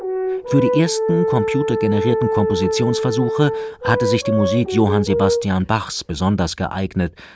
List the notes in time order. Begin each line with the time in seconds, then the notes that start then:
0.00 F#4
0.44 B4
0.84 A4
3.80 B4
4.21 C#5
4.64 F#4
4.84 G#4
5.06 A#4